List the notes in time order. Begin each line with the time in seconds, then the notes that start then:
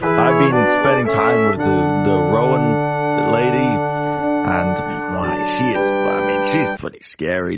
0.00 E3 E4 G#4 B4
0.27 C#5
0.50 B3 D4 F#4 D5
0.80 G#4
1.03 A3 C#4 A4 E5
1.56 D3 D4 F#5
4.16 D4
5.21 F#3 A5
5.72 G3 B4 G5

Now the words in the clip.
I've been spending time with the the Rowan lady, and why she is. I mean, she's pretty scary.